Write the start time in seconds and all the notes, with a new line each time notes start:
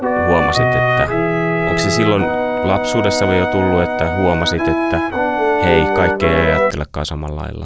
0.00 B3 F#4 B4 D5
0.53 B2 D#5
1.07 E3 G#4 E5
2.17 B3 D#4 F#5
4.57 E4 G#5
5.11 B3 D4 F#5
5.37 A3
5.65 G3
5.91 A#4
6.19 C#4 B4 E5
6.47 B3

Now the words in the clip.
huomasit, että onko se silloin lapsuudessa jo tullut, että huomasit, että hei, kaikki ei ajattelekaan samalla lailla?